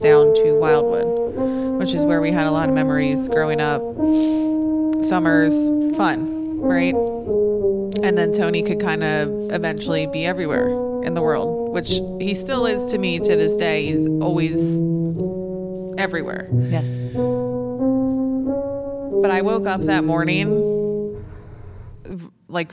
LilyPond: \new Staff \with { instrumentName = "tuba" } { \time 4/4 \tempo 4 = 91 a4 ais4 c'4 d'4 | c'4 ais4 dis'2 | d'4 dis'4 c'8 ais8 gis8 g8 | gis2. cis'4 |
b4 ais4 fis4 b4 | gis4 dis4 e4 fis4~ | fis4 b,4 b4 c'4 | cis'4 g4 dis4 gis4 | }